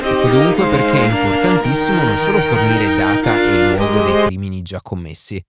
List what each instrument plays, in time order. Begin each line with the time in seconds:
0.00 cello C4, viola D#4, violin G4 D#5
0.31 cello A#3
0.56 cello G#3, violin C5 F5
1.10 cello A#3, viola D4, violin A#4
1.61 cello D#3, viola D#4, violin G5
2.72 cello D#4
3.22 cello D4, viola F4, violin F5
3.77 cello G#3, viola G4, violin D#5
4.04 violin C5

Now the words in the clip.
Ecco dunque perché è importantissimo non solo fornire data e luogo dei crimini già commessi,